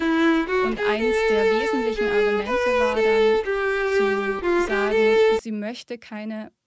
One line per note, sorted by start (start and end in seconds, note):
0.00 0.47 E4
0.47 0.72 F#4
0.77 0.97 G#4
0.97 1.95 A4
1.95 2.45 G#4
2.45 2.94 B4
2.94 3.44 A4
3.44 4.42 G4
4.42 4.67 F4
4.69 4.90 G4
4.90 5.39 A4